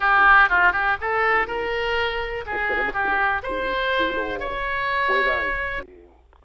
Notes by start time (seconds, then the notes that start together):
0.00 G4
0.49 F4
0.72 G4
1.00 A4
1.47 A#4
2.46 G#4
2.93 G4
3.42 C5
4.39 C#5